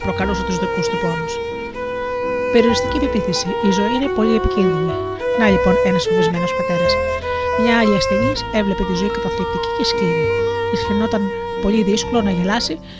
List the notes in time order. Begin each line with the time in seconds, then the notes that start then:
0.00 A#4
1.73 B4
3.45 A#4
4.04 F#4
5.19 B4
6.04 A4
6.34 C5
7.21 B4
7.78 C5
8.35 A#4